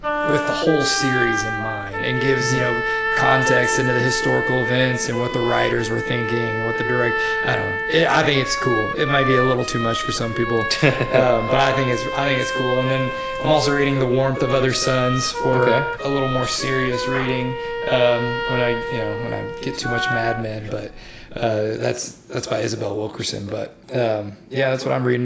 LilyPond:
\new Staff \with { instrumentName = "oboe" } { \time 4/4 \tempo 4 = 94 d'4 g'2 a'4~ | a'1 | b'4 a'2.~ | a'4 cis''4 d''4 dis''4 |
cis''4 c''2.~ | c''2~ c''8 cis''8 dis''4 | ais'4 dis''4 cis''8 b'8 ais'4~ | ais'2. fis'4 | }